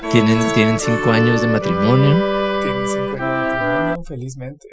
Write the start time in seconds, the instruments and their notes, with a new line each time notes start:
0.00 bassoon A3, clarinet E4, oboe C#5, flute E5
0.78 bassoon D3, clarinet F#4, oboe A4, flute D5
1.60 bassoon G3, clarinet G4, oboe B4
3.17 bassoon C4, clarinet E4, oboe G4, flute E5
3.57 bassoon B3, clarinet D4